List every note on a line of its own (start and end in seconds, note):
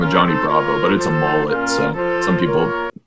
0.00 0.24 C#4
0.00 0.23 C#4
0.00 0.24 F4
0.00 0.24 A#4
0.23 0.47 C4
0.23 0.46 D#4
0.23 0.48 A4
0.23 0.47 C5
0.46 0.95 A#3
0.46 1.19 F4
0.46 0.97 A#4
0.46 0.96 C#5
0.95 1.44 F3
0.95 1.47 A4
0.95 1.47 C5
1.23 1.47 D#4
1.47 1.93 A#2
1.47 1.94 C#4
1.47 1.93 F4
1.47 1.95 A#4
1.93 2.41 F3
1.93 2.90 F4
1.93 2.41 A4
1.93 2.45 C5
2.45 2.90 A#3
2.45 2.90 A#4
2.45 2.90 C#5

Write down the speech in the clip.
the Johnny Bravo, but it's a mullet, so some people